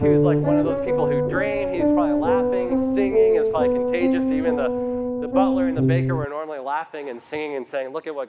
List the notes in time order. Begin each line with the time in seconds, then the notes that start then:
0.00 D3
0.42 D4
0.67 C#4
0.86 B3
1.32 C#4
1.79 D4
2.24 B3
2.69 C4
3.11 A3
3.58 B3
4.00 C4
4.44 B3
5.32 C4
5.76 C3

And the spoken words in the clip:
He was like one of those people who dream. He's probably laughing, singing is probably contagious. Even the, the butler and the baker were normally laughing and singing and saying, Look at what